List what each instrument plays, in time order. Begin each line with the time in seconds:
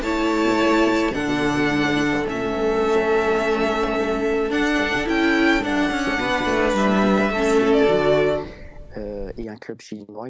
0.00 cello A3, viola E4, violin C#5 A5
1.12 cello D3, viola D4, violin A4 F#5
2.26 cello A3, viola C#4, violin E5
4.50 cello D4, viola D4, violin F#5
5.05 cello C#4, viola E4, violin G5
5.62 cello D4, viola D4, violin F#5
5.90 cello C#4
6.19 cello B3, violin B4
6.45 cello A3
6.73 cello G3, violin E5
7.29 cello A3, violin A4
7.36 viola C#4
7.72 violin D5
7.87 cello D3, viola F#4